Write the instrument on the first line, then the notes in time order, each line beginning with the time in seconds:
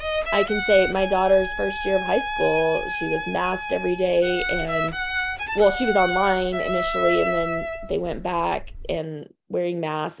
violin
0.00 D#5
0.25 E5
0.47 F#5
0.95 G#5
4.21 F#5
4.67 E5
4.92 F#5
5.38 G#5
5.47 A5
5.61 F#5
6.51 E5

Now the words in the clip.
I can say my daughter's first year of high school, she was masked every day and well, she was online initially and then they went back and wearing masks.